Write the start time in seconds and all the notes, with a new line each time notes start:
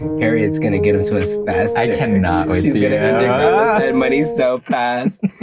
0.00 D#3
0.72 G#3
1.50 A#3
2.25 D#3
2.99 G3
3.37 A3
3.75 A#3